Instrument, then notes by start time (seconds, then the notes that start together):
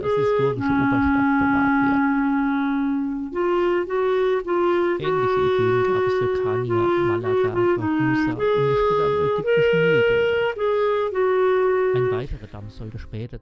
clarinet
0.00 G#4
0.56 C#4
3.32 F4
3.86 F#4
4.44 F4
5.00 F#4
6.66 F4
7.21 F#4
7.52 F4
7.78 D#4
8.36 G#4
9.43 A#4
10.56 G#4
11.11 F#4